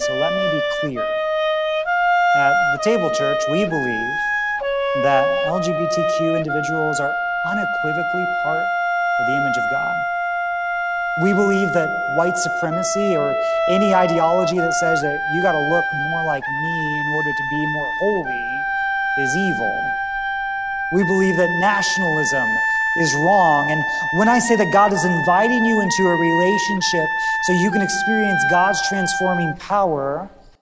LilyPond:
\new Staff \with { instrumentName = "clarinet" } { \time 4/4 \tempo 4 = 65 d''4 dis''4 f''4 dis''4 | gis''4 cis''4 dis''4 f''4~ | f''1~ | f''4.~ f''16 e''2 f''16~ |
f''16 g''4. a''2 g''16~ | g''2~ g''8. a''4~ a''16~ | a''2~ a''8 ais''8 a''4 | ais''4 a''4 g''2 | }